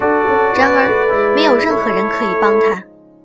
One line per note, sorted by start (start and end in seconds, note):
0.00 0.26 D4
0.00 1.09 F#4
0.00 0.55 A4
0.00 1.67 D5
0.28 0.55 C#4
0.55 0.85 B3
0.55 1.66 B4
0.87 1.11 A3
1.09 1.67 G#3
1.09 2.74 E4
1.66 2.74 A3
1.66 2.74 A4
1.66 2.74 C#5